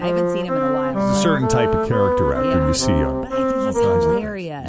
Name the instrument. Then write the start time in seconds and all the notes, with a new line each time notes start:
bassoon
0.00 F3
0.47 C4
0.93 G3
1.40 A3
1.89 B3
2.34 C4
2.77 C3
3.29 C4
3.73 A#3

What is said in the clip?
I haven't seen him in a while. he's a certain type of character actor Yeah. you see on. But I think he's kinds of things. hilarious.